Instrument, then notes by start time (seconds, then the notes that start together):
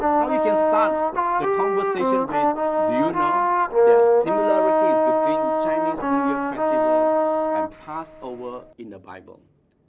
trombone
0.00 D4
0.27 D#4
1.15 F4
1.42 G4
1.98 C4
2.31 D4
2.55 D#4
3.12 F4
3.70 A#3
4.25 D#4
6.01 C#4
6.56 D#4